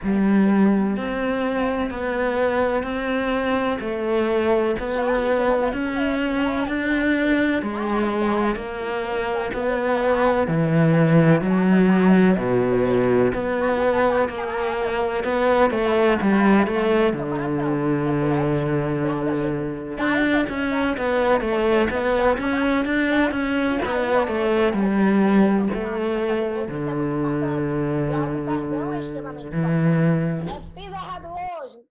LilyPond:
\new Staff \with { instrumentName = "cello" } { \time 4/4 \tempo 4 = 63 g4 c'4 b4 c'4 | a4 b4 cis'4 d'4 | gis4 ais4 b4 e4 | fis4 b,4 b4 ais4 |
b8 a8 g8 a8 d2~ | d4 d'8 cis'8 b8 a8 b8 cis'8 | d'8 cis'8 b8 a8 g4 a4 | d2. e4 | }